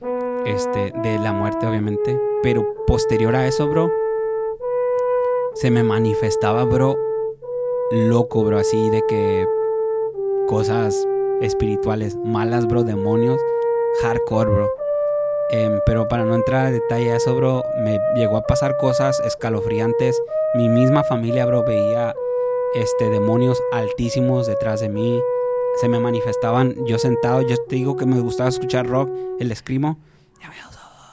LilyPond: \new Staff \with { instrumentName = "horn" } { \time 4/4 \tempo 4 = 65 b4 e'4 gis'4 a'4~ | a'4 b'4 a'2 | b'4 a'2 g'4~ | g'4 f'4 ais'4. c''8 |
d''4. c''8 ais'4 dis''4 | d''4 ais'4 dis''4 d''4 | b'2 cis''4 b'4~ | b'4 ais'4 fis'2 | }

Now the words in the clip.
este, de la muerte, obviamente. Pero posterior a eso, bro, se me manifestaba, bro, loco, bro, así de que cosas espirituales, malas, bro, demonios, hardcore, bro. Em, pero para no entrar a detalle a eso, bro, me llegó a pasar cosas escalofriantes. Mi misma familia, bro, veía este demonios altísimos detrás de mí. Se me manifestaban yo sentado, yo te digo que me gustaba escuchar rock, el escrimo.